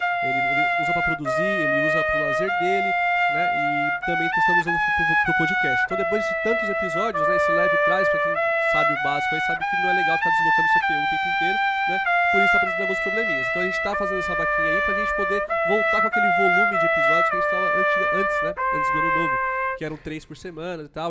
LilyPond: \new Staff \with { instrumentName = "trumpet" } { \time 4/4 \tempo 4 = 97 f''2 dis''2 | f''2~ f''8 fis''8 a''8 gis''8~ | gis''8 fis''4 e''2 d''8~ | d''4. e''4 fis''4 g''8~ |
g''8 a''4 g''2 f''8~ | f''8 e''2 d''4.~ | d''4 e''4 f''4 e''4 | d''2 c''2 | }